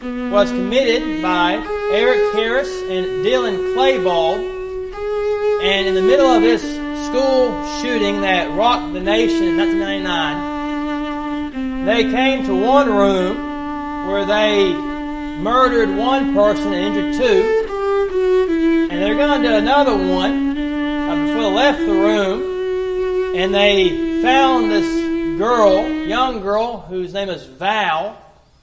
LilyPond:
\new Staff \with { instrumentName = "viola" } { \time 4/4 \tempo 4 = 73 b4 dis'4 gis'4 fis'4~ | fis'2 gis'4 fis'8 e'8 | d'2. e'4 | d'2 c'2 |
d'2. cis'4 | d'4 a'8 g'8 fis'8 e'8 d'4 | cis'4 d'4. e'8 fis'4~ | fis'4 e'2 dis'4 | }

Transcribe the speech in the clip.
was committed by Eric Harris and Dylan Klebold. And in the middle of this school shooting that rocked the nation in 1999, they came to one room where they murdered one person and injured two. And they're going to another one uh, before they left the room. And they found this girl, young girl, whose name is Val,